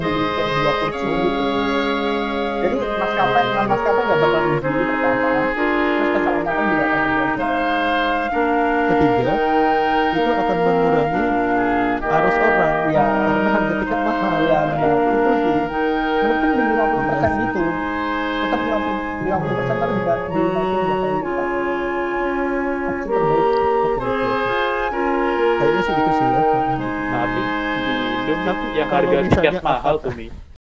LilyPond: <<
  \new Staff \with { instrumentName = "flute" } { \time 4/4 \tempo 4 = 65 dis''4 f''2 dis''4 | cis''4 c''4 ais'2 | f''2 g''4 f''4~ | f''4 dis''2 f''4~ |
f''4 g''2 gis''4~ | gis''2 ais''4 gis''4~ | gis''4 ais''4 gis''2 | g''4 gis''2. | }
  \new Staff \with { instrumentName = "oboe" } { \time 4/4 c''4 cis''2 c''4 | ais'4 gis'2 g'4 | c''4 ais'2.~ | ais'8 gis'8 g'4 ais'4 c''4 |
ais'2. c''4~ | c''4 cis''2.~ | cis''2 c''4 ais'4~ | ais'4 c''2. | }
  \new Staff \with { instrumentName = "clarinet" } { \time 4/4 gis'1~ | gis'8 f'8 dis'4 f'4 dis'4~ | dis'4 d'4 dis'4. c'8 | d'4 ais4 dis'2 |
d'4 dis'2.~ | dis'4 gis'4 fis'4 f'4~ | f'4 g'4 gis'4 f'4 | dis'1 | }
  \new Staff \with { instrumentName = "bassoon" } { \time 4/4 gis4 cis'2 gis4 | ais4 c'4 d'4 dis'4 | gis4 ais4 dis4 ais4 | ais,4 dis4 g4 gis4 |
ais4 dis2 gis4~ | gis4 f4 fis4 cis4 | cis'4 ais4 c'8 f'8 cis'8 ais8 | dis'8 dis8 gis2. | }
>>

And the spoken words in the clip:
beli kayak dua kursi gitu Oh. jadi maskapai Iya, iya, iya. maskapai nggak bakal rugi pertama terus keselamatan juga akan terjaga Ketiga, itu akan mengurangi arus orang iya karena harga tiket mahal. iya Nah, benar itu. itu. sih menurutku mending 50% Iya sih. gitu tetap 50 50% tapi Hmm. dika- dinaikin dua kali lipat opsi terbaik Oke, oke, oke. Kayaknya sih itu sih ya. Heeh, betul, Tapi di Indo Tapi yang kalau harga tiket mahal apa- tuh Mi.